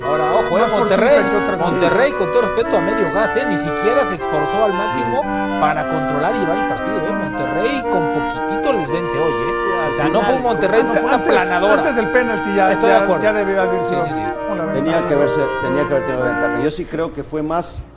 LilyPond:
<<
  \new Staff \with { instrumentName = "flute" } { \time 4/4 \tempo 4 = 115 dis''4 e''4 fis''4. e''8 | d''4 e''4 fis''2 | g''4 a''4 g''8 f''8 e''4 | g''4 dis''4 f''2 |
g''4 ais''2. | g''1~ | g''2 f''4 g''8 d''8 | dis''4 d''8 c''4. ais'4 | }
  \new Staff \with { instrumentName = "oboe" } { \time 4/4 b'2 cis''4 ais'4 | b'4 a'2 d''4 | c''2 b'4 g'4~ | g'2 c''4 ais'4~ |
ais'8 c''8 d''2. | ais'1~ | ais'1~ | ais'8 a'8 ais'4. a'8 f'4 | }
  \new Staff \with { instrumentName = "clarinet" } { \time 4/4 fis'4 gis'4 cis'4 fis'4~ | fis'4 e'4 d'4 a'4 | g'4 f'4 d'4 c'4 | d'4 dis'2 d'4 |
dis'4 f'2. | dis'1~ | dis'2 f'4 dis'16 f'16 dis'8~ | dis'8 f'8 g'4 f'8. dis'16 d'4 | }
  \new Staff \with { instrumentName = "bassoon" } { \time 4/4 b8 ais8 gis4 ais4 fis4 | b4 cis'4 d'2 | e'4 f'4 g4 c'4 | b4 c'8 g8 gis4 ais4 |
dis4 ais2. | dis1 | dis'2 ais4 dis'4 | g8 f8 dis4 f4 ais,4 | }
>>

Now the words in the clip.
Ahora, ojo, eh, Monterrey. Monterrey, con todo respeto a medio gas, eh, ni siquiera se esforzó al máximo para controlar y llevar el partido. Eh. Monterrey con poquitito les vence hoy. Eh. Sí, o sea, no fue un Monterrey, no fue una antes- planadora. Antes del penalti ya, Estoy de ya, acuerdo. ya debía haber sido sí, sí. con la ventaja. tenía, que ¿no? haberse, tenía que haber tenido la ventaja. Yo sí creo que fue más,